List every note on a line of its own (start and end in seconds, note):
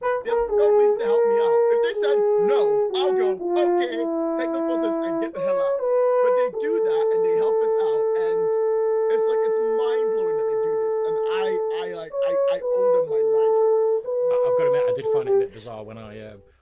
0.01 0.25 B4
0.28 0.49 A#4
0.49 0.96 G#4
0.96 1.92 A#4
1.92 2.89 G#4
2.89 3.37 F#4
3.39 3.87 F4
3.87 5.32 E4
5.33 5.79 C#5
5.79 6.51 B4
6.53 12.09 A4
12.10 12.58 C#5
12.60 13.06 B4
13.06 14.03 A4
14.04 15.01 B4
15.01 15.25 A4
15.25 15.49 G4